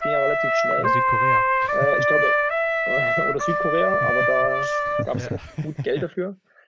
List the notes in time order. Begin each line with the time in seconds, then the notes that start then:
0.00 E5
0.83 C5
1.67 D5
2.50 E5
3.39 D5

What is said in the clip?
ging ja relativ schnell. Oder Südkorea. Äh, ich glaube, oder Südkorea, aber da gab es ja. gut Geld dafür.